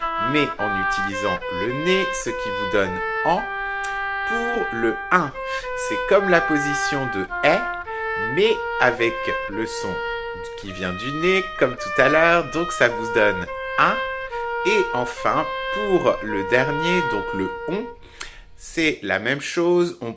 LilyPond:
\new Staff \with { instrumentName = "oboe" } { \time 4/4 \tempo 4 = 107 e'4 g'4 c''8 b'8 c''4 | b'4 a'4 g'2~ | g'4. c''8 b'4 g'4~ | g'4 f'4 a'4 ais'4 |
c''4 ais'2 dis''4~ | dis''4 d''4 dis''4 ais'4 | c''4. ais'4. c''4~ | c''4 ais'2. | }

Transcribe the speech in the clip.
mais en utilisant le nez, ce qui vous donne en. Pour le 1, c'est comme la position de est, mais avec le son qui vient du nez, comme tout à l'heure, donc ça vous donne un. Et enfin, pour le dernier, donc le on, c'est la même chose,